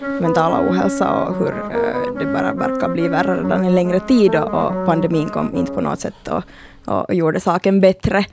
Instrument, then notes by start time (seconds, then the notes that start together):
bassoon
0.00 C#4
0.22 B3
0.44 C#4
1.28 F#3
1.49 G#3
1.72 A#3
1.91 B3
2.14 C#4
2.56 C4
2.97 C#4
3.41 F#3
3.82 G#3
4.25 A3
4.45 G#3
4.67 F#3
5.10 G#3
5.52 C#3